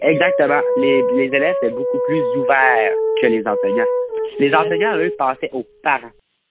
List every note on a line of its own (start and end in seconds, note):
0.00 0.42 C#5
0.42 1.28 B4
1.28 1.70 C#5
1.70 2.57 B4
2.59 3.44 A4
3.44 4.09 B4
4.09 4.30 A4
4.32 5.19 G#4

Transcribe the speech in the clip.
Exactement. Les, les élèves étaient beaucoup plus ouverts que les enseignants. Les enseignants, eux, passaient aux parents.